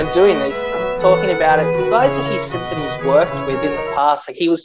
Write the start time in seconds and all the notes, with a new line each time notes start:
0.00 B3 F#4 B4 D#5
0.26 A3
0.48 G#3 B3 E5
0.76 F#3
0.97 E3 A4 F#5
1.24 D#3
1.48 E3 G#4 B4
1.74 D#3 F#4
1.98 C#3 E4 G#4 C#5
2.25 A#4
2.48 B2 F#4 B4 D#5
2.75 D#3
2.99 E3 G#4 C#5
3.26 C#3 E4
3.48 F#3 C#4 A#4
3.74 D#4
3.86 E4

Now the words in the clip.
and doing this, talking about it. The guys that he said that he's worked with in the past, like he was